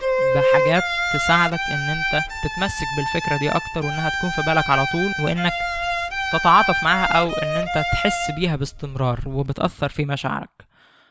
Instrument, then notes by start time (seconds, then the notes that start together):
violin
0.00 C5
0.74 F5
1.51 G5
2.29 A5
3.81 G5
5.36 F5
6.10 G5
6.86 F5
7.29 D#5
7.65 F5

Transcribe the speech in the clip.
بحاجات تساعدك إن أنت تتمسك بالفكرة دي أكتر وإنها تكون في بالك على طول وإنك تتعاطف معاها أو إن أنت تحس بيها باستمرار وبتأثر في مشاعرك.